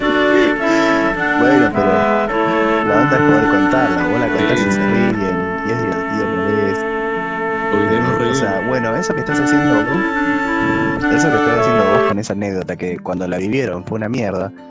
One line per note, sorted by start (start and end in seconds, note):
0.00 0.56 D4
0.00 0.55 F#4
0.00 1.73 A4
0.00 0.55 D5
0.57 1.14 C#4
0.57 1.13 E4
0.57 1.16 E5
1.13 1.70 D4
1.13 1.71 D4
1.13 1.72 F#5
1.71 2.28 G#3
1.71 2.28 B3
1.71 2.27 B4
1.71 2.29 E5
2.27 2.85 A3
2.27 2.85 E4
2.27 3.98 A4
2.27 2.85 C#5
2.85 3.43 D3
2.85 5.14 D4
2.85 4.57 F#5
3.45 3.70 D4
3.70 3.99 C#4
3.98 4.28 B3
3.98 5.12 B4
4.28 4.56 A3
4.56 5.13 G3
4.56 9.27 E5
5.13 9.28 A3
5.13 9.27 C#4
5.13 11.27 A4
9.27 9.85 D4
9.27 9.85 F#5
9.85 11.00 C#4
9.85 10.12 E4
9.85 10.99 A5
10.12 10.41 D4
10.44 10.98 E4
10.98 11.27 D4
10.98 11.57 D4
10.98 11.55 F#5
11.29 11.86 A4
11.29 11.57 D5
11.55 12.12 A3
11.55 12.12 C#5
11.55 12.12 E5
11.88 12.12 G4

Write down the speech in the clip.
bueno, pero la onda es poder contarla. Vos la contás Sí. y se ríen y es divertido por eso. O sea, bueno, eso que estás haciendo vos, eso que estás haciendo vos con esa anécdota que cuando la vivieron fue una mierda,